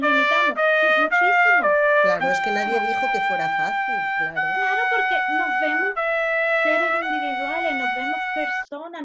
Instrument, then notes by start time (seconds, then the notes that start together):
trumpet
0.01 D5
0.56 D#5
1.10 F5
1.62 D5
2.19 G5
4.34 F#5
5.95 E5
7.01 F#5